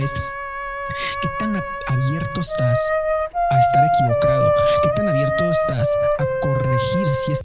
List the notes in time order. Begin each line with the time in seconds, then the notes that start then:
0.00 C#5
2.47 D#5
3.33 F5
4.09 D5
4.91 D#5
5.76 D5
6.18 C5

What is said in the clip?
es qué tan abierto estás a estar equivocado, qué tan abierto estás a corregir si es